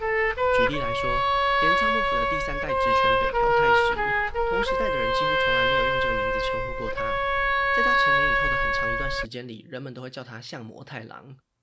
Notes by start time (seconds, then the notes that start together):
0.00 A4
0.37 B4
0.72 C#5
2.67 C5
3.32 A#4
3.96 G#4
4.34 A#4
4.66 C5
6.95 C#5